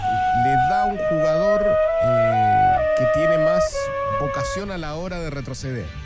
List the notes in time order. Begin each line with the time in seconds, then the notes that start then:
0.00 F#5
0.94 D#5
1.86 E5
2.31 F#5
2.77 D#5
3.72 C#5